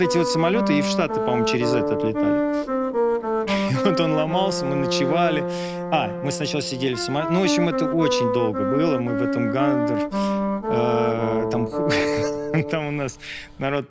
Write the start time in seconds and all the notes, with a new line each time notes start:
0.00 B3
0.52 G3
1.07 A3
1.58 D3
2.13 D4
2.65 C4
2.92 A#3
3.21 A3
3.45 G3
3.73 C4
4.26 F3
6.91 F4
7.17 E4
7.42 D4
7.69 C4
7.97 B3
8.52 C4
9.03 C#4
9.56 D4
10.11 G3
10.61 A3
11.16 A2
11.70 D3